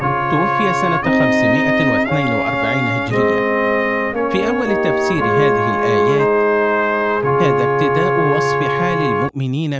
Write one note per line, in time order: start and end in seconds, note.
0.00 1.04 C#3
0.00 1.03 F4
0.00 4.64 G#4
0.00 1.02 C#5
1.02 2.06 C4
1.02 2.06 D#4
1.02 2.05 D#5
2.05 3.09 C#4
2.05 3.11 C#4
2.05 3.08 F5
3.09 4.12 G#3
3.09 4.13 C4
3.09 4.13 D#5
4.12 5.16 A#3
4.12 4.65 C#4
4.12 6.18 C#5
4.64 5.17 D#4
4.64 5.16 G4
5.16 7.22 G#3
5.16 6.18 F4
5.16 9.29 G#4
6.18 7.21 D#4
6.18 7.22 C5
7.22 9.29 C#3
7.22 9.29 F4
7.22 9.29 C#5